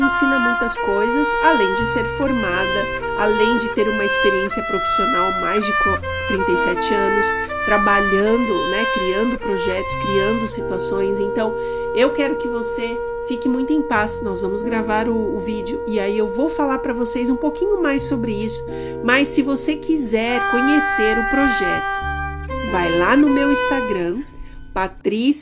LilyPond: \new Staff \with { instrumentName = "oboe" } { \time 4/4 \tempo 4 = 80 f'4 ais'2 c''4 | ais'4 c''4 e''4. d''8 | c''8 ais'8 a'4 d''4 c''4~ | c''8 ais'8 c''4 ais'2~ |
ais'1~ | ais'1~ | ais'2. g'4~ | g'2 c''4 b'4 | }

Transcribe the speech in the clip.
ensina muitas coisas, além de ser formada, além de ter uma experiência profissional mais de 37 anos, trabalhando, né, criando projetos, criando situações. Então, eu quero que você fique muito em paz. Nós vamos gravar o, o vídeo e aí eu vou falar para vocês um pouquinho mais sobre isso. Mas se você quiser conhecer o projeto, vai lá no meu Instagram,